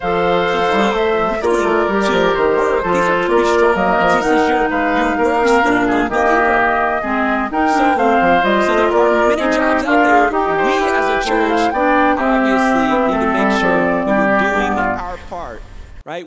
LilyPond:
<<
  \new Staff \with { instrumentName = "flute" } { \time 4/4 \tempo 4 = 128 f''2 e''4 d''4~ | d''4 c''2 d''4 | dis''4 fis''4 f''2~ | f''4 dis''2. |
g''4 f''4 dis''4 d''4 | dis''4 f''4 g''2~ | g''8 f''8 g''4 e''2~ | e''4 d''2. | }
  \new Staff \with { instrumentName = "oboe" } { \time 4/4 c''2. ais'4~ | ais'2 a'4 ais'4~ | ais'2 b'4 ais'4~ | ais'8 gis'8 g'2 gis'4 |
ais'4 c''2 ais'4 | gis'8 g'8 f'4 dis'8 c''8 b'4 | c''4 d''4 g'2 | a'2 g'4. f'8 | }
  \new Staff \with { instrumentName = "clarinet" } { \time 4/4 a'2. f'4 | g'2 f'2 | ais4 dis'2~ dis'8 c'8 | d'4 ais2 c'4 |
dis'8 d'8 c'4 f'2 | dis'4 ais'8 gis'8 g'2 | e'4 d'4 c'2~ | c'2. b4 | }
  \new Staff \with { instrumentName = "bassoon" } { \time 4/4 f4. g8 a4 ais8 a8 | g8 f8 dis4 f4 ais4 | fis8 f8 dis4 gis4 ais4 | ais,4 dis2 gis4 |
dis'4 a8 f8 g8 a8 ais4 | c'4 d'4 dis'4 e'4 | a4 b4 c'4. b8 | a8 g8 f4 g4 g,4 | }
>>